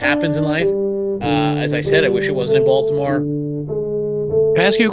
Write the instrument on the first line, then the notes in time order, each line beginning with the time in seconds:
tuba
0.01 D4
0.59 G3
1.22 D3
1.85 G3
2.45 A3
3.06 D3
3.67 G#3
4.29 A3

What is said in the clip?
happens in life. Uh, as I said, I wish it wasn't in Baltimore. Can I ask you a